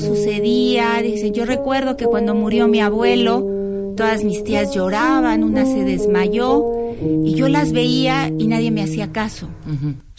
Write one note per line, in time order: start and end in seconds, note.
0.00 1.49 G#3
1.49 1.99 C#4
2.00 2.50 A#3
2.50 3.00 G#3
3.00 3.96 G3
3.96 4.46 G#3
4.50 4.99 C#4
4.99 5.49 D#4
5.52 5.97 C4
5.97 6.46 G#3
6.46 6.96 A#3
7.00 9.00 D#3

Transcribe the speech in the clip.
sucedía, dice, yo recuerdo que cuando murió mi abuelo, todas mis tías lloraban, una se desmayó y yo las veía y nadie me hacía caso. O